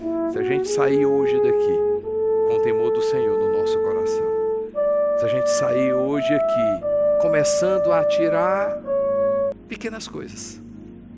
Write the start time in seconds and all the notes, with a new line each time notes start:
0.00 E4
0.33 F#4
0.65 G#4
2.03 A4
4.74 D5
6.12 E5
6.81 D5
8.84 C#5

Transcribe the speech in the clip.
Se a gente sair hoje daqui com o temor do Senhor no nosso coração, se a gente sair hoje aqui começando a tirar pequenas coisas,